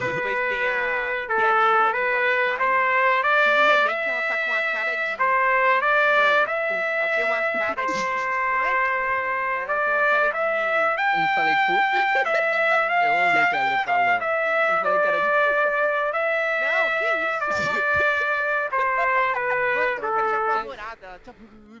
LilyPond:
\new Staff \with { instrumentName = "trumpet" } { \time 4/4 \tempo 4 = 93 b'2 a'4 b'4 | c''4 d''4 e''2 | c''4 d''4 e''2 | c''2. d''4 |
e''4 g''2 e''4 | f''4 g''8 f''8 e''4 d''4~ | d''4 e''2 d''4~ | d''4 c''4 b'4 a'4 | }